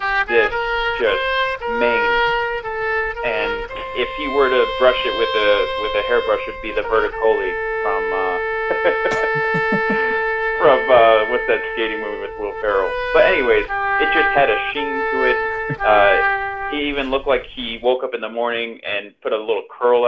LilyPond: \new Staff \with { instrumentName = "oboe" } { \time 4/4 \tempo 4 = 114 g'8 gis'8 ais'4 c''4 ais'4~ | ais'4 a'4 ais'4 c''4~ | c''1~ | c''4 ais'8 a'2~ a'8~ |
a'1~ | a'1 | b'2 g'2 | a'2 g'2 | }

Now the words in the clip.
this just mane, and if he were to brush it with a with a hairbrush, it'd be the verticoli from uh, from uh, what's that skating movie with Will Ferrell? But anyways, it just had a sheen to it. Uh, it even looked like he woke up in the morning and put a little curl